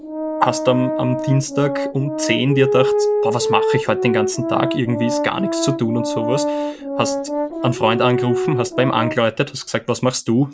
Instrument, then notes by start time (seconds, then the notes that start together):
horn
0.00 D#4
1.46 C#4
1.96 D#4
2.43 G#4
3.37 A4
3.86 F#4
4.33 E4
4.85 D4
5.32 E4
5.80 D4
6.79 C#4
7.25 D4
7.51 E4
7.73 F#4
8.71 E4
8.94 D#4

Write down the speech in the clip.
hast am, am Dienstag um 10 dir gedacht, boah, was mache ich heute den ganzen Tag? Irgendwie ist gar nichts zu tun und sowas. Hast einen Freund angerufen, hast bei ihm angeläutet, hast gesagt, was machst du?